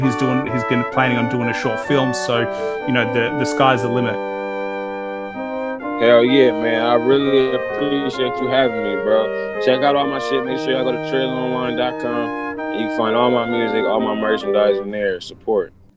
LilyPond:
<<
  \new Staff \with { instrumentName = "trumpet" } { \time 4/4 \tempo 4 = 129 d''4 e''4 fis''4 g''4 | a''4 g''2 fis''4 | g''1~ | g''8 f''4 g''2 dis''8~ |
dis''4. f''2 dis''8~ | dis''4. d''4 g''4.~ | g''4. gis''4. g''4 | f''2 dis''4 d''4 | }
  \new Staff \with { instrumentName = "horn" } { \time 4/4 a'2. b'8 cis''8 | d''2 b'4 a'4 | b'2.~ b'8 c''8~ | c''8 ais'2. c''8~ |
c''4 ais'8 gis'4 cis''4.~ | cis''8 c''4 ais'2~ ais'8~ | ais'1 | c''4 g'4. a'8 b'4 | }
  \new Staff \with { instrumentName = "trombone" } { \time 4/4 fis'4 e'4 d'4. e'8 | fis'4 e'4 d'2~ | d'2.~ d'8 dis'8~ | dis'8 f'4 dis'2 g'8~ |
g'8 fis'4 f'4 ais'4.~ | ais'8 gis'4 f'4 dis'4.~ | dis'2 f'4 dis'4~ | dis'4 d'4 dis'8 f'8 g'4 | }
  \new Staff \with { instrumentName = "tuba" } { \time 4/4 d'4 cis'4 c'4 b4 | fis4 g8 a8 b8 c'8 d'4 | g2.~ g8 c'8~ | c'8 d'4 dis'2 c'8 |
ais8 gis4 cis'8 c'8 ais8 gis8 g8~ | g8 gis4 ais4 dis4.~ | dis4 dis'4 d'4 dis'4 | a4 b4 c'4 g4 | }
>>